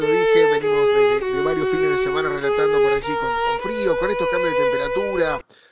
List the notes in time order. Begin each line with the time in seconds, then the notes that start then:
0.01 A4
0.61 G#4
1.21 F#4
2.41 G#4
3.02 A#4
3.59 B4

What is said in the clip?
lo dije, venimos de, varios fines de semana relatando por allí con, frío, con estos cambios de temperatura,